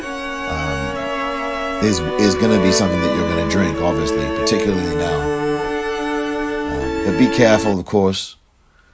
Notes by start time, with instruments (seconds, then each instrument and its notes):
0.00 cello A#3, viola C#4, violin C#5 F#5
0.95 violin E5
1.84 cello B3, viola F#4, violin D5
1.90 violin B4
2.37 cello A3
2.83 cello G#3, viola E4
3.72 cello A3, violin A4 C#5
4.68 cello D3, viola D4, violin F#5
5.65 cello D4
6.79 cello C#4, viola E4, violin A5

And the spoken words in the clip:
um, is is going to be something that you're going to drink. Obviously, particularly now. Um, but be careful, of course.